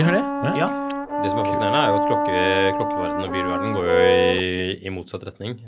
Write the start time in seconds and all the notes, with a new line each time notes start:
0.00 C#4
1.09 D4
3.27 C#4
3.82 B3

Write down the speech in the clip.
De har det? Ja. Ja. Det som er fascinerende, er jo at klokke, klokkeverden og bilverden går jo i, i motsatt retning.